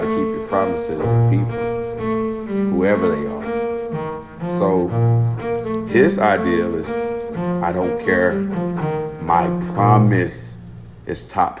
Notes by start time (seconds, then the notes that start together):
0.00 A3
0.49 A#3
1.02 A#2
1.49 A#3
1.99 A3
2.47 G3
2.93 A3
3.43 A#3
3.92 D#3
4.40 F3
4.89 A#2
5.40 A#3
5.64 A3
5.87 G3
6.35 A3
6.85 A#3
7.35 F3
7.82 A#3
8.04 A3
8.28 G3
8.53 F3
8.80 D#3
9.31 F3
9.76 A#2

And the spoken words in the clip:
to keep your promise to your people, whoever they are. So his ideal is I don't care. My promise is top